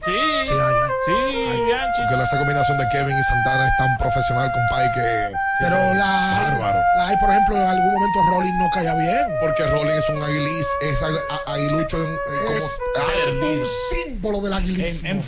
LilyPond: \new Staff \with { instrumentName = "flute" } { \time 4/4 \tempo 4 = 136 dis''4 d''4 c''4 ais'4 | f''2. g''4~ | g''4 f''2. | g''2. f''4 |
g''4 fis''4 ais''4 gis''4 | fis''8 f''8 dis''2 cis''4~ | cis''2 dis''4 cis''4~ | cis''4 b'2. | }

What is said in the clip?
Sí, Sí, hay, hay. sí, Bianchi. Porque esa combinación de Kevin y Santana es tan profesional, compadre, que. Pero la hay, Bárbaro. la hay, por ejemplo, en algún momento Rolling no caía bien. Porque Rolling es un aguiliz, es aguilucho en, eh, como. Es ah, un símbolo del aguilismo.